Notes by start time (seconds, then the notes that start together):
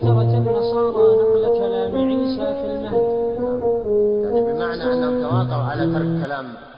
0.01 A#2
0.44 A#3
0.95 A3
1.43 A#3
1.92 C4
2.39 C#4
2.91 A#3
3.36 B3
3.61 A#3
3.84 G#3
4.30 A#3
4.82 B3
5.30 B2
5.76 E3